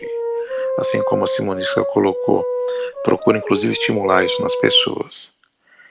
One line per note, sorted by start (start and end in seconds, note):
0.00 0.47 A#4
0.47 1.44 C5
1.48 1.97 C#5
1.98 2.93 B4
2.93 3.17 C#5
3.18 3.42 D#5
3.42 3.67 G#4
3.69 3.91 A#4
3.91 4.88 B4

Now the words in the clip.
E, assim como a Simonisca colocou, procura inclusive estimular isso nas pessoas,